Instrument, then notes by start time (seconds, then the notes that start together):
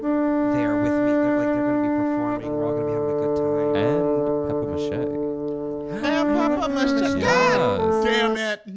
bassoon
0.00 D4
2.41 D3
5.99 D4
6.60 C#4
7.22 B3
7.76 A3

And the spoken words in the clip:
there with me. They're like they're going to be performing. We're all going to be having a good time. And Peppa Mache. And love Papa Papa Mache. Mache. God Yes. damn it.